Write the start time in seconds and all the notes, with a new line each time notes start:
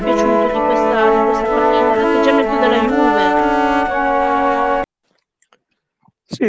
0.00 G#3 E4 B4 E5
0.50 A3 D4
0.95 C#4 A4
1.46 B3 D4
1.96 C#4 E4
2.42 A3 C#4
2.89 D4 F#5
3.39 C#4
3.86 A#3 C#4 C#5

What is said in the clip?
piaciuto di questa, di questa partita? L'atteggiamento della Juve? Sì,